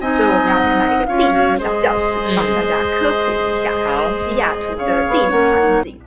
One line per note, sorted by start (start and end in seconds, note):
0.00 1.06 C4
0.00 1.07 D#4
0.00 1.06 D#5
0.00 0.53 G#5
0.54 1.06 F#5
1.06 1.60 C#4
1.06 1.31 F4
1.06 1.58 C#5
1.06 1.59 F5
1.31 1.58 F#4
1.58 4.79 G#3
1.58 5.29 G#4
1.58 4.76 C5
1.58 4.77 D#5
4.77 5.06 C#4
4.77 5.83 C#5
4.77 5.29 F5
5.08 5.31 B3
5.29 5.83 A#3
5.29 5.55 C#4
5.29 5.82 F#5
5.57 5.83 D#4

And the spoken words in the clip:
所以我们要先来一个地理小教室，帮大家科普一下。好，西雅图的地理环境。